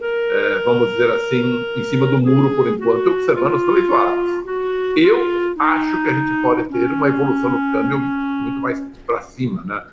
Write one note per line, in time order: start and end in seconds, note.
0.00 2.22 A#4
2.23 2.78 G#4
2.78 3.33 F#4
3.33 4.44 F4
4.44 4.99 F#4
5.01 5.55 F4
5.55 6.66 D#4
6.69 8.91 C#4